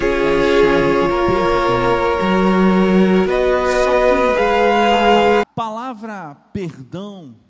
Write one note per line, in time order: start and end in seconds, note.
0.00 1.09 C#4
0.00 2.17 F4
0.00 1.08 G#4
0.00 3.26 C#5
1.09 2.19 A#3
1.09 3.27 A#4
2.18 3.25 F#3
2.18 4.34 F#4
3.25 4.34 B3
3.25 5.43 B4
3.25 4.36 D#5
4.34 5.43 G#3
4.34 5.43 G#4
4.34 5.43 F5